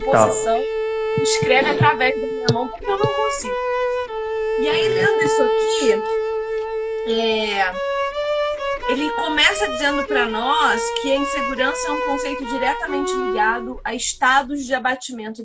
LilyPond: \new Staff \with { instrumentName = "violin" } { \time 4/4 \tempo 4 = 140 a'1~ | a'2~ a'8 b'8 cis''4 | b'4. a'2~ a'8~ | a'1~ |
a'2 cis''4 d''4 | cis''8 b'8 ais'4 dis''4 cis''8 gis'8 | ais'2 cis''4 b'4~ | b'4 ais'4 fis'2 | }